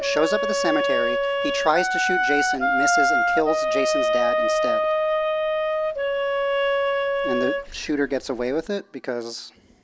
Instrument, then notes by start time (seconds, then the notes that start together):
clarinet
0.00 C#5
1.72 F#5
2.59 F5
3.43 D#5
5.95 C#5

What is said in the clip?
shows up at the cemetery. He tries to shoot Jason, misses, and kills Jason's dad instead and the shooter gets away with it because